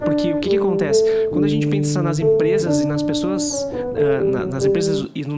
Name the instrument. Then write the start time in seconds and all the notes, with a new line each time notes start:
tuba
0.00 D4
0.44 G3
0.88 A3
1.31 D3
2.20 A3
2.66 D4
3.50 C#4
3.72 B3
3.94 A3
4.18 G3
4.37 F#3
4.59 G3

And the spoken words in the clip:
Porque o que, que acontece? Quando a gente pensa nas empresas e nas pessoas, ah, na- nas empresas e no